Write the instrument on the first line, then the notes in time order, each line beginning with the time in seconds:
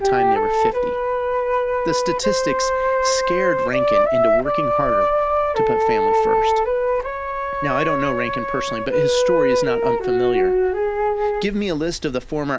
flute
0.00 G4
0.35 A4
0.72 B4
2.22 C5
3.72 D5
4.05 E5
4.43 D5
5.55 A4
6.65 B4
7.03 C#5
8.90 B4
9.64 A#4
10.00 F#4
10.73 G#4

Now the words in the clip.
time they were 50. The statistics scared Rankin into working harder to put family first. Now, I don't know Rankin personally, but his story is not unfamiliar. Give me a list of the former